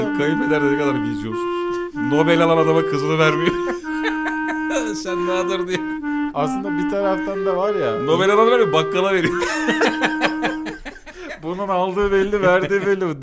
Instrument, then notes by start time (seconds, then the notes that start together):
clarinet
0.00 D4
1.27 F4
1.91 D4
2.52 G4
3.19 F4
3.80 D#4
5.04 F4
5.71 D#4
5.99 D4
6.34 C4
6.63 D4
6.97 D#4
7.31 G4
7.59 G#4
8.20 G4
9.21 F4
9.49 D#4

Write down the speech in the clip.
Ulan kayınpeder de ne kadar vizyonsuz. Nobel alan adama kızını vermiyor. Sen ne adır diye. Aslında bir taraftan da var ya. Nobel alanı vermiyor bakkala veriyor. Bunun aldığı belli, verdiği belli.